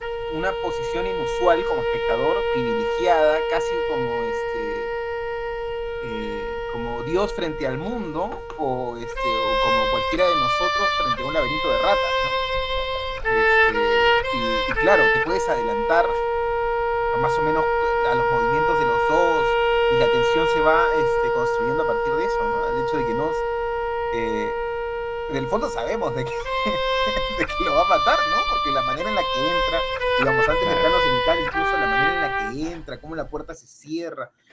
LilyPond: \new Staff \with { instrumentName = "oboe" } { \time 4/4 \tempo 4 = 59 ais'1~ | ais'1~ | ais'4 c''4 d''4 c''4~ | c''4 a'8 ais'8 c''8 a'8 ais'4~ |
ais'1~ | ais'1~ | ais'2 c''4 d''4~ | d''8 c''4 b'16 a'16 b'4 g'4 | }